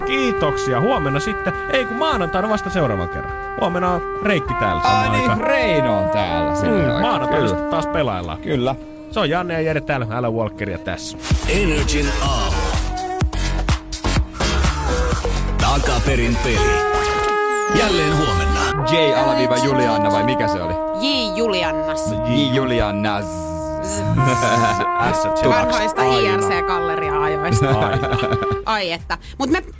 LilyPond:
\new Staff \with { instrumentName = "trombone" } { \time 4/4 \tempo 4 = 67 g'1~ | g'4 f'4 dis'4 d'4~ | d'4 dis'2.~ | dis'1~ |
dis'2~ dis'8 gis'4. | g'4 dis'4 d'4 dis'4~ | dis'2. f'4 | dis'4 g'2. | }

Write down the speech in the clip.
Kiitoksia. Huomenna sitten, ei kun maanantaina vasta seuraavan kerran. Huomenna on Reikki täällä sama Ai aika. niin, Reino on täällä. Mm, maanantaina Kyllä. taas pelaillaan. Kyllä. Se on Janne ja Jere täällä, älä Walkeria tässä. Energin aamu. Takaperin peli. Jälleen huomenna. J alaviiva Julianna vai mikä se oli? J. Juliannas. J Julianna. Vanhoista IRC-galleria-ajoista. Aina. Ai että. Mutta me